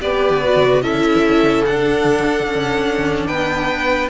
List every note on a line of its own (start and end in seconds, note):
0.00 0.82 B3
0.00 0.42 G4
0.00 0.82 B4
0.00 0.82 D5
0.44 0.83 F#4
0.82 1.64 C#4
0.82 1.65 E4
0.82 3.27 A4
0.82 1.64 E5
1.65 2.47 D4
1.65 4.09 D4
1.65 3.26 F#5
2.47 3.29 C#4
3.26 4.09 B3
3.26 4.09 B4
3.26 4.09 G5